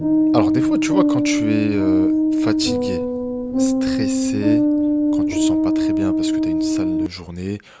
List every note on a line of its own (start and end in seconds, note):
0.00 0.88 D#4
0.88 1.76 D4
1.76 2.64 D#4
2.65 3.53 B3
3.53 4.41 C4
4.41 5.29 D4
5.31 7.06 D#4